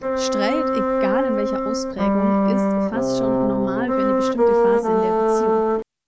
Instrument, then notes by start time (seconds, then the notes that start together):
bassoon
0.00 C4
1.97 G3
2.91 C3
3.87 C4
4.36 A#3
4.82 A3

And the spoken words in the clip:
Streit, egal in welcher Ausprägung, ist fast schon normal für eine bestimmte Phase in der Beziehung.